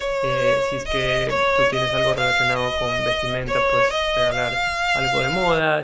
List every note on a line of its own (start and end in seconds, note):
0.00 0.85 C#5
0.85 1.28 D#5
1.29 1.72 C#5
1.72 2.15 D#5
2.17 2.55 F5
2.55 3.42 D#5
3.47 3.90 C#5
3.90 4.31 D#5
4.31 5.61 F5